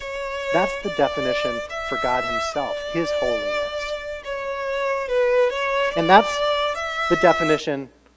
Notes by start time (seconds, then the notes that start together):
0.00 C#5
0.83 D5
1.69 E5
2.54 D5
4.24 C#5
5.08 B4
5.50 C#5
5.90 D5
6.75 E5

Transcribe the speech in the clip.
That's the definition for God Himself, His holiness. And that's the definition